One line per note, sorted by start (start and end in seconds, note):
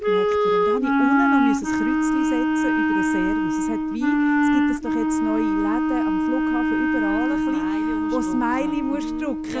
0.00 0.80 G#4
0.80 1.60 C#4
1.61 3.98 D#4
3.98 4.78 D4
4.81 9.60 D#4